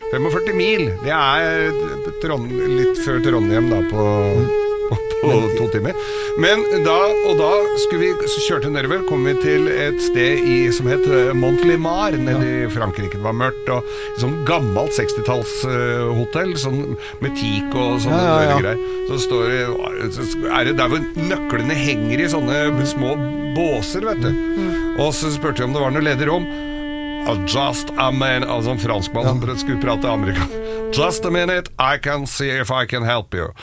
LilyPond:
\new Staff \with { instrumentName = "viola" } { \time 4/4 \tempo 4 = 61 a'4 gis'4. fis'8 e'4 | gis'4 a'4 gis'2~ | gis'4 fis'4 f'4 fis'8 f'8 | dis'4 gis'2.~ |
gis'4. cis'4 fis'4.~ | fis'8 e'4 d'2~ d'8~ | d'8 e'4 d'2~ d'8~ | d'2 cis'4 a4 | }